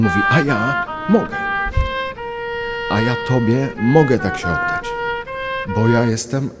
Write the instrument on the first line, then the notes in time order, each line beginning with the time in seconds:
oboe
0.01 G4
0.47 F4
0.86 D#4
1.31 G4
1.71 C5
2.16 A#4
3.76 G#4
4.17 F#4
4.41 F4
4.82 A#4
5.25 C5
5.67 A#4